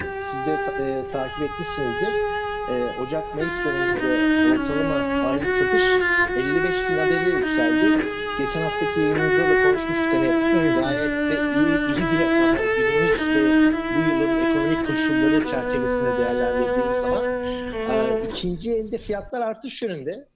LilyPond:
\new Staff \with { instrumentName = "cello" } { \time 4/4 \tempo 4 = 105 g'2 gis'2~ | gis'2 f'4 dis'4 | cis'4. fis'4 f'8 fis'4~ | fis'4 dis'4 gis'2 |
fis'4 e'2 d'4~ | d'4 e'4 a'4 dis'4 | e'2 dis'4 b4~ | b2. a4 | }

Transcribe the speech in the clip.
siz de ta, e, takip etmişsinizdir. E, Ocak-Mayıs döneminde ortalama aylık satış 55 bin adede yükseldi. Geçen haftaki yayınımızda da konuşmuştuk hani evet, gayet de iyi iyi bir rakam hani günümüz ve bu yılın ekonomik koşulları çerçevesinde değerlendirdiğimiz zaman e, ikinci elde fiyatlar artış yönünde.